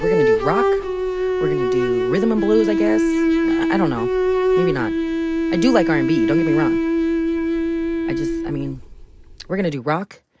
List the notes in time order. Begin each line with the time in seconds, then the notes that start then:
0.00 A4
0.39 G4
0.83 F#4
2.36 E4
3.96 F#4
4.78 E4